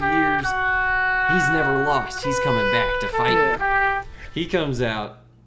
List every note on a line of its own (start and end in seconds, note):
0.00 0.42 G4
0.42 2.21 F#4
2.23 3.12 B4
3.12 3.57 A4
3.59 4.04 G4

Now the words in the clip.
years. He's never lost. He's coming back to fight Yeah. you. He comes out,